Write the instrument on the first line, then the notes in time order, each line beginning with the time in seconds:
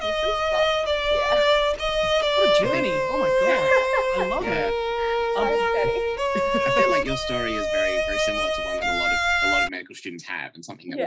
violin
0.00 D#5
0.86 D5
1.79 D#5
2.21 D5
2.63 C5
4.42 A#4
6.17 C#5
7.05 D#5
8.81 F5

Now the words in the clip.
pieces. But yeah. What a journey! Think, oh my god, I love yeah. it. Um, journey. I feel like your story is very, very similar to one that a lot of a lot of medical students have, and something that yeah.